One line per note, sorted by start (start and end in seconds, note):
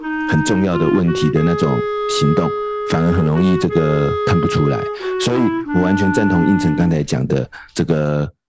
0.00 0.66 D#4
0.70 1.03 F4
1.04 1.33 F#4
1.33 3.31 G#4
3.32 3.65 F#4
3.67 4.99 G#4
4.99 5.30 F#4
5.30 5.63 E4
5.64 6.96 D4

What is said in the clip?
很重要的问题的那种行动。反而很容易这个看不出来，所以我完全赞同应成刚才讲的这个